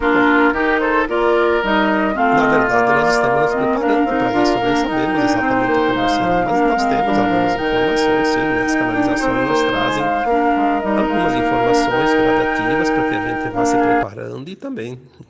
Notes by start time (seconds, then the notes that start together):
0.00 A#3 D4 F4 A#4
0.52 D#3 D#4 G4
0.79 A4 C5
1.07 A#3 F4 A#4 D5
1.63 G3 D#4 D#5
2.14 A3 C4 F4 F5
2.41 D#5
2.68 A#3 D5
3.50 C4 D#5
3.79 D4 A#4 F5
4.04 C4 D#4
4.32 D4 F4
4.60 A#3 D4
4.85 D#4 G5
5.15 D4
5.40 C4 C5
5.66 A#3
5.95 G#3 F5
6.20 F3
6.45 A#3 D4 A#4
6.74 G#3 C4
7.04 G3 D4
7.28 F3
7.55 D#3 D#4 G5
8.66 D#4
8.92 D4
9.19 C4 C5
9.47 A#3
9.73 G#3 F5
9.86 G#5
9.99 F5
10.24 A#3 D4 A#4
10.56 G#3
10.80 G3 D#4 D#5
11.07 G#3 F5
11.36 A#3
11.64 D4
11.88 D#3 D#4 G5
13.51 A#3 D4 F5
13.78 G#4